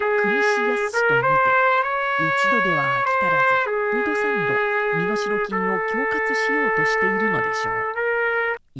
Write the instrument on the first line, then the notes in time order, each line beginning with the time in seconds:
trumpet
0.00 G#4
0.93 A#4
1.22 C5
1.83 C#5
3.05 C5
3.66 G#4
5.51 A4
7.95 A#4